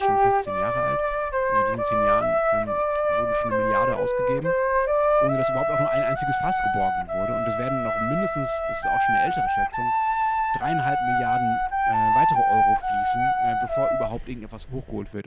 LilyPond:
\new Staff \with { instrumentName = "flute" } { \time 4/4 \tempo 4 = 136 g'4 d''2 c''4 | d''4 e''4 d''2 | c''4 b'4 c''4 d''4 | e''2 fis''2 |
e''1 | g''4 fis''8 g''8 a''2 | fis''2~ fis''8 g''8 a''4 | g''4 fis''2 e''4 | }